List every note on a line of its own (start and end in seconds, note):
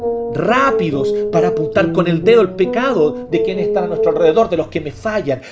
0.00 0.44 A#3
0.47 0.66 B3
0.66 0.88 A3
0.91 1.31 G#3
1.31 1.75 A3
1.75 2.19 E3
2.22 2.63 F#3
2.63 3.28 B3
3.31 3.53 A3
3.53 3.94 G#3
3.94 4.38 A3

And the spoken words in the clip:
rápidos para apuntar con el dedo el pecado de quienes están a nuestro alrededor, de los que me fallan.